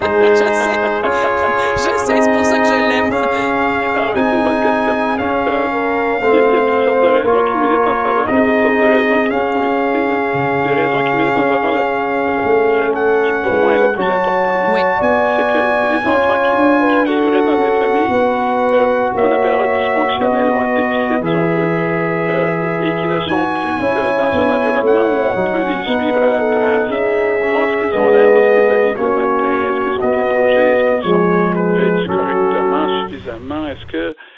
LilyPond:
<<
  \new Staff \with { instrumentName = "trumpet" } { \time 4/4 \tempo 4 = 58 c''4 cis''4 dis''4 f''4 | gis''4 f''2 cis''4 | dis''4 f''2.~ | f''8 fis''4 a''4 gis''4.~ |
gis''8 fis''2 e''4 dis''8~ | dis''8 e''2 gis''4. | fis''2 e''4 dis''4 | cis''4 dis''4 cis''8 b'8 a'4 | }
  \new Staff \with { instrumentName = "horn" } { \time 4/4 gis'1~ | gis'4. ais'8 c''4 ais'4 | gis'1~ | gis'8 a'8 b'8 cis''4 d''4 cis''8~ |
cis''16 b'16 a'4 b'4 cis''4 b'8~ | b'2. cis''4~ | cis''4 b'8 a'8 gis'2 | fis'2 gis'4 fis'4 | }
  \new Staff \with { instrumentName = "trombone" } { \time 4/4 dis'4 f'4 dis'4 cis'4 | dis'4 cis'4 c'4 f'4 | dis'4 cis'2.~ | cis'4. fis'2 f'8~ |
f'8 fis'2.~ fis'8~ | fis'8 gis'2 fis'8 e'4~ | e'8 dis'16 cis'16 dis'4. cis'8 b4 | cis'4 b4 gis4 cis'4 | }
  \new Staff \with { instrumentName = "tuba" } { \time 4/4 gis4 cis'4 c'4 cis'4 | c'4 cis'4 a4 ais4 | c'4 cis'4 cis4 cis'4 | a4 gis8 fis4 b4 cis'8 |
d'4 cis'8 b4 ais4 b8~ | b8 e2 dis'8 cis'8 b8 | a8 fis8 b4 cis'4 gis4 | ais4 b4 f4 fis4 | }
>>